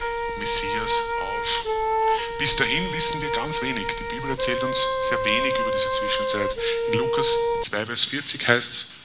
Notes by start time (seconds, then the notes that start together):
0.00 A#4
1.65 A4
2.17 A#4
4.37 C5
6.56 A#4